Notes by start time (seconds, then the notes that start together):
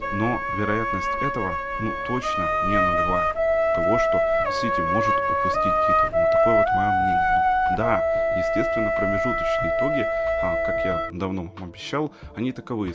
0.00 C#5
2.22 D#5
3.34 E5
4.45 C#5
5.53 D#5
6.12 E5
6.65 F#5
7.79 E5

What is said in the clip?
Но вероятность этого, ну, точно не нулевая того, что Сити может упустить титул. Ну, такое вот мое мнение. Ну, да, естественно, промежуточные итоги, а, как я давно вам обещал, они таковые.